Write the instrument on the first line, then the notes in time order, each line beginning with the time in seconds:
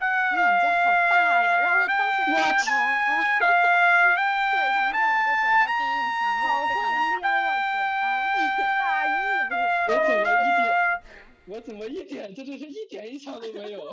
trumpet
0.00 F#5
0.36 F5
1.87 G5
2.65 G#5
3.40 F5
4.16 G5
4.93 A5
5.67 A#5
7.22 G5
9.50 F5
9.88 D#5
10.24 F5